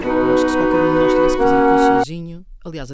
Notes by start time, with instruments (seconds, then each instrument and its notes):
0.00 bassoon B2, clarinet D#4, violin F#4, flute B4
0.68 bassoon B3
1.37 bassoon A#3, clarinet C#4, flute F#5